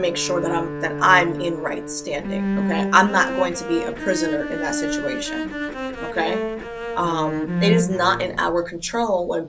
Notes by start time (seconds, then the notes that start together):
0.00 D3
2.23 G3
3.08 C4
3.52 A#3
3.98 D#4
4.39 D4
5.25 D#4
5.51 D4
5.73 C4
5.94 A#3
6.14 A3
6.62 A#3
7.04 D#3
7.47 F3
7.90 A#2